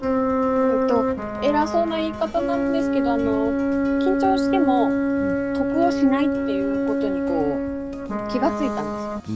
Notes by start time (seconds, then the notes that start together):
0.00 C4
1.16 G#3
2.35 C#4
8.08 G#3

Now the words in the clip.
えっと、偉そうな言い方なんですけど、あの、緊張しても、得をしないっていうことにこう、気がついたんですよ。